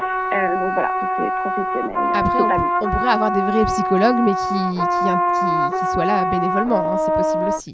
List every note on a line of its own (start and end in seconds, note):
0.00 1.90 F#4
1.94 2.83 F4
2.83 4.74 F#4
4.78 5.71 F4
5.71 6.66 F#4
6.67 7.60 D#4